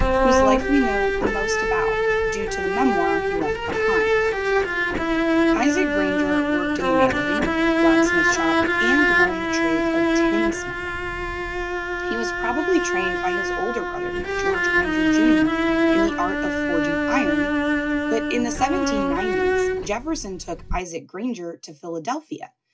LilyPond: \new Staff \with { instrumentName = "cello" } { \time 4/4 \tempo 4 = 97 c'4 g'4 a'2 | g'4. a'16 ais'16 a'4 g'8 f'8 | e'4 d'2 c'8 d'8 | e'4 f'8 e'8 f'4 e'4~ |
e'4 f'2.~ | f'2. g'8 f'8 | dis'4 e'4 d'2~ | d'2 cis'4 fis'4 | }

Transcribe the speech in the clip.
whose life we know the most about due to the memoir he left behind. Isaac Granger worked in the nailery, blacksmith shop, and learned the trade of tinsmithing. He was probably trained by his older brother, George Granger Jr., in the art of forging iron, but in the 1790s, Jefferson took Isaac Granger to Philadelphia